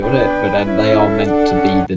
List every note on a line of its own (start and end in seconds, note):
0.00 0.62 B3
0.00 0.63 D4
0.00 0.93 B4
0.00 0.62 G5
0.64 1.26 C#4
0.64 1.24 E4
0.64 1.25 E5
0.93 1.86 A4
1.24 1.54 D4
1.24 1.87 D4
1.24 1.87 F#5
1.54 1.85 C#4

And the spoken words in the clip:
on it, but um they are meant to be the